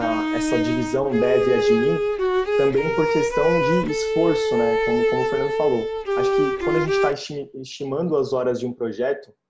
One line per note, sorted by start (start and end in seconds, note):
0.00 1.10 D#4
1.11 2.19 G#4
2.19 2.45 F#4
2.45 2.73 G#4
2.76 3.30 A#4
3.30 3.85 B4
3.88 6.04 A4
6.04 6.59 G4
6.60 6.87 F4
6.87 7.13 G4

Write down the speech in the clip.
a, essa divisão dev e admin também por questão de esforço, né? Como, como o Fernando falou. Acho que quando a gente está estimando as horas de um projeto,